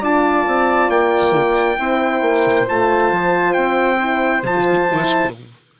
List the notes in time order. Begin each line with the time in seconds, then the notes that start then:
0.00 D4 F4 D5 A5
0.47 C4
0.89 A#3 G5
1.77 C4 E4 C5
2.21 A#3
2.65 A3 F4 A5
3.12 F3
3.53 C4 G5
3.99 E4
4.42 F3 F4 A5
4.88 E4